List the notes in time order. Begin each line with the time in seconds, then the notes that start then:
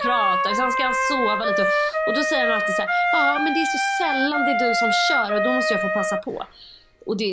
0.00 C#5
0.48 C5
1.42 D5
1.92 D#5
2.87 F5
3.34 G5
4.32 F5
5.28 D#5